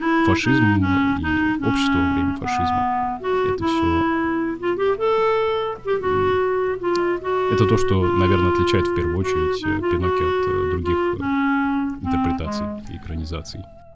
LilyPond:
\new Staff \with { instrumentName = "clarinet" } { \time 4/4 \tempo 4 = 150 e'4 dis'4 cis'4 dis'4 | cis'2 b2 | fis'4 e'2~ e'8 f'8 | g'8 a'2 g'8 fis'4~ |
fis'4 f'4 fis'2 | f'2. fis'4 | dis'8 f'8 fis'2 f'4 | cis'2 c'4 gis4 | }